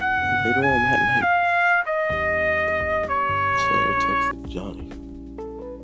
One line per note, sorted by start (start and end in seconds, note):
0.00 0.62 F#5
0.62 1.21 G#5
1.21 1.83 F5
1.85 3.08 D#5
3.08 4.31 C#5